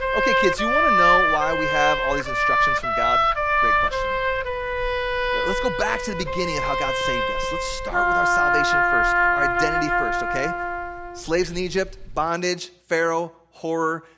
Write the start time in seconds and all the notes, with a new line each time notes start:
0.00 C5
0.57 D5
1.39 C5
2.24 D5
2.82 E5
3.35 D5
3.91 C5
4.44 B4
6.25 C5
7.91 F4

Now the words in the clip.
Okay, kids, you want to know why we have all these instructions from God? Great question. Let's go back to the beginning of how God saved us. Let's start with our salvation first, our identity first, okay? Slaves in Egypt, bondage, Pharaoh, horror.